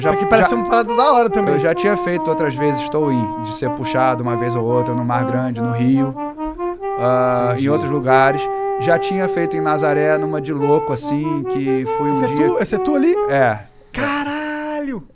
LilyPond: \new Staff \with { instrumentName = "saxophone" } { \time 4/4 \tempo 4 = 142 g'4 f'4 ais'4 g'4 | f'4 dis'4 d'4 dis'4~ | dis'8 d'8 dis'4 f'4 dis'4 | c'4 ais4 c'8 d'8 dis'8 f'8 |
g'2 f'4 g'4~ | g'1~ | g'4 a'4 d'8 e'8 fis'8 g'8 | a'2 fis'4 gis'4 | }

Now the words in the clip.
já... Porque parece já- uma parada da hora também. eu já tinha feito outras vezes estou in, de ser puxado uma vez ou outra no Mar Grande, no Rio, Entendi. em outros lugares. Já tinha feito em Nazaré, numa de louco, assim, que fui um esse, dia. é tu, esse é tu ali? É. Caralho!